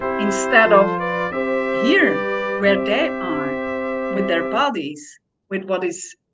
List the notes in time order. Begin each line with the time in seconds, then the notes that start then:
0.00 C4 E4 G4 C5
0.63 F3 F4 A4
0.98 B4 D5
1.30 C4 G4 C5 E5
1.95 G3 B4 D5
2.63 C4 C5 E5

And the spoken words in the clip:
instead of here where they are with their bodies, with what is